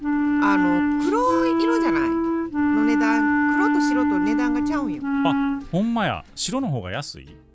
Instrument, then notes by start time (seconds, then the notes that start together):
clarinet
0.00 D4
1.25 E4
2.50 D4
4.98 C#4